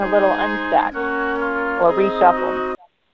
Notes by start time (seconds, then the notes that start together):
0.00 G#3 D#4 G#4 C5
0.91 A#3 C#4 F#4 C#5
1.39 F4
1.84 C4 D#4 G#4 D#5
2.32 F#4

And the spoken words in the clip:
a little unstacked or reshuffled.